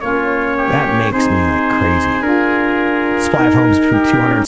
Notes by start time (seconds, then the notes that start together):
0.00 A#3 C#4 F4 C#5
0.57 G4
1.12 C4 D#4 G#4 C5
2.21 D4 F4 A#4
3.33 D#4
3.91 G4
4.19 C#4